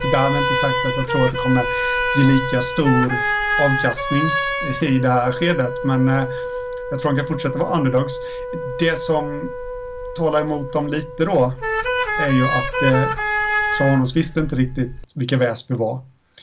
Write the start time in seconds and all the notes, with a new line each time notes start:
0.00 B4
1.08 A#4
1.34 B4
2.84 A4
3.08 G#4
3.96 C#5
4.83 B4
11.61 A4
11.84 B4
12.06 G#4
12.27 C#5
12.72 B4
12.92 A4
13.16 G#4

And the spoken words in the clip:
Därmed inte sagt att jag tror att det kommer ge lika stor avkastning i det här skedet, men eh, jag tror de kan fortsätta vara underdogs. Det som talar emot dem lite då, är ju att eh, Tranås visste inte riktigt vilka Väsby var.